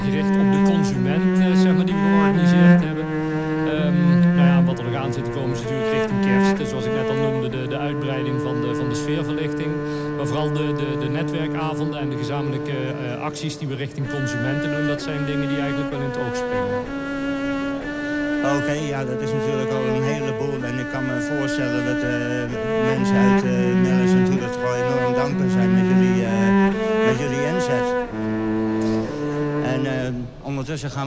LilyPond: \new Staff \with { instrumentName = "cello" } { \time 4/4 \tempo 4 = 64 g4 fis4 g8 f8 dis4 | f4 ais,4 a8 g8 a4 | d1~ | d2. d'4 |
cis'4 b4 cis'4 d'4 | a2 d'2 | a8 g8 fis4 b4 fis4 | g8 a8 b4 a,4 d4 | }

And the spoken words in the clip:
gericht op de consument, zeg maar, die we georganiseerd hebben. Um, nou ja, wat er nog aan zit te komen is natuurlijk richting kerst. Zoals ik net al noemde, de, de uitbreiding van de, van de sfeerverlichting. Maar vooral de, de, de netwerkavonden en de gezamenlijke uh, acties die we richting consumenten doen... dat zijn dingen die eigenlijk wel in het oog springen. Oké, ja, dat is natuurlijk al een heleboel. En ik kan me voorstellen dat uh, mensen uit uh, Millis natuurlijk gewoon enorm dankbaar zijn met jullie, met jullie inzet. En uh, ondertussen gaan